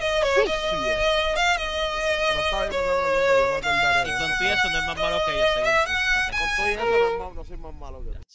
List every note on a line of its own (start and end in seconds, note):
0.00 0.22 D#5
0.22 0.45 C#5
0.46 1.36 D#5
1.36 1.57 F5
1.57 2.69 D#5
2.71 3.61 C#5
3.62 4.04 F5
4.04 4.94 F#5
4.96 5.64 D#5
5.64 5.85 E5
5.85 6.31 F#5
6.31 6.76 G#5
6.78 7.23 A#4